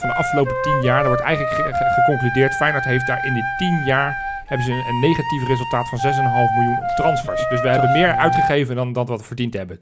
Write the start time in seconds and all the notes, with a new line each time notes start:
0.01 F5
0.44 C5
0.82 D5
1.28 D#5
1.71 F5
2.10 G5
4.47 G#5
4.69 A#5
5.97 G5
6.80 F5
7.24 D#5
7.65 F5
8.10 G5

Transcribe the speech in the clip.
van de afgelopen tien jaar. Er wordt eigenlijk ge- ge- geconcludeerd, Feyenoord heeft daar in die tien jaar hebben ze een, een negatief resultaat van 6,5 miljoen op transfers. Dus we hebben meer uitgegeven dan, dan wat we verdiend hebben.